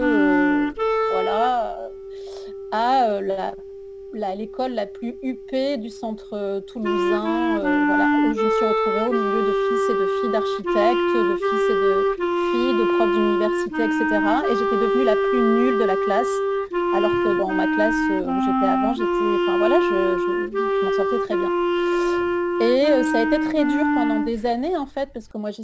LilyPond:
\new Staff \with { instrumentName = "clarinet" } { \time 4/4 \tempo 4 = 79 d'4 a'4 g'2~ | g'1~ | g'4 f'8 e'8 d'4 a'4 | g'2 f'4 g'4 |
f'2 dis'4 g'4~ | g'2 f'4 dis'4 | c'4 f'2 g'4 | f'2 dis'4 d'4 | }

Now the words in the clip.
euh, voilà, à euh, la- l'école la plus huppée du centre euh, toulousain, euh, voilà, où je me suis retrouvée au milieu de fils et de filles d'architectes, de fils et de filles, de profs d'université, etc. Et j'étais devenue la plus nulle de la classe, alors que dans ma classe euh, où j'étais avant, j'étais, enfin voilà, je, je- je m'en sortais très bien. Et ça a été très dur pendant des années, en fait, parce que moi j'ai